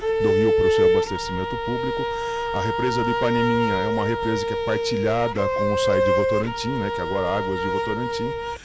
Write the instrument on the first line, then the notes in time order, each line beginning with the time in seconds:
violin
0.00 A4
1.06 A#4
5.36 C5
6.46 A#4